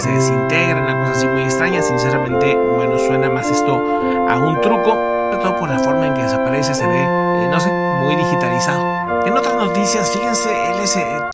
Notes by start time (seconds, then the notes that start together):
0.00 C3 E4 G4 C5
1.13 C4
1.71 A#3 D4
2.25 A3 C4 F4 F5
2.82 G4
3.40 D4 F4 A4
4.00 C4
4.53 A#3 D5 G5
5.64 C4 E4 C5
6.79 F3 F4 A5
9.06 A#3 D5 F5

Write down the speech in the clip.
se desintegra, una cosa así muy extraña. Sinceramente, bueno, suena más esto a un truco sobre todo por la forma en que desaparece, se ve, eh, no sé, muy digitalizado. En otras noticias, fíjense, él es eh,